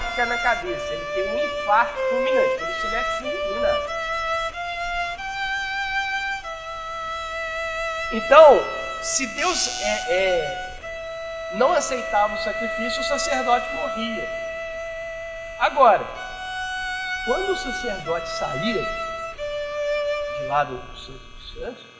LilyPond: \new Staff \with { instrumentName = "violin" } { \time 4/4 \tempo 4 = 93 f''4 d''2 c''4 | e''4 d''4 e''4 f''4 | g''2 e''2~ | e''2~ e''8. fis''4~ fis''16~ |
fis''8. e''2.~ e''16~ | e''1~ | e''4 fis''2. | e''2 d''2 | }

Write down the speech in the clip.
que cai na cabeça, ele tem um infarto fulminante, por isso ele é fulminado. Então, se Deus é, é, não aceitava o sacrifício, o sacerdote morria. Agora, quando o sacerdote saía de lá do Santo dos Santos,